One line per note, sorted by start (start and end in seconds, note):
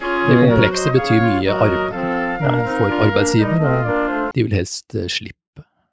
0.00 0.47 C#4
0.00 0.46 F4
0.00 0.48 G#4
0.00 0.72 C#5
0.46 0.95 F#3
0.46 0.94 F#4
0.46 0.71 A#4
0.71 0.92 C5
0.71 0.96 D#5
0.92 1.45 C#3
0.92 1.19 G#4
0.92 1.40 C#5
0.92 1.44 F5
1.19 1.43 F4
1.44 1.93 F#3
1.44 1.92 F#4
1.44 1.90 A#4
1.44 1.91 D#5
1.90 2.41 F3
1.90 2.38 C4
1.90 2.38 A4
1.90 3.35 F5
2.38 2.64 A#3
2.38 2.62 D4
2.38 3.60 A#4
2.64 2.87 C4
2.64 2.88 D#4
2.87 3.11 D4
2.87 3.12 F4
3.11 3.35 A#3
3.11 3.35 D4
3.35 3.58 G3
3.35 3.59 D#4
3.35 3.84 D#5
3.58 3.81 A3
3.58 3.83 C4
3.58 4.31 F4
3.84 4.10 A#3
3.84 4.31 D4
3.84 4.07 D5
4.07 4.31 A3
4.07 4.31 C5